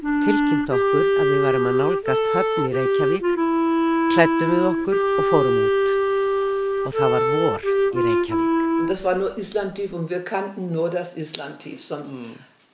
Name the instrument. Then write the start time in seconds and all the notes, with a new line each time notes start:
clarinet
0.00 D4
0.68 G4
2.02 A4
2.70 G4
3.21 F4
3.36 E4
4.88 G4
6.91 A4
7.62 G4
7.92 F4
8.26 E4